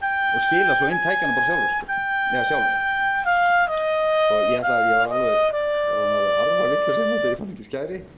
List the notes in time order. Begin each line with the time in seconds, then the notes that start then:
0.00 G5
0.90 G#5
1.87 G5
3.24 F5
3.68 D#5
4.60 F5
5.09 D#5
5.51 D5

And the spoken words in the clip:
og skila svo inn tækjana bara sjálfur, sko. Já, sjálf. Og ég ætlaði, ég var alveg, alveg arfa villu sem þetta, ég fann ekki skæri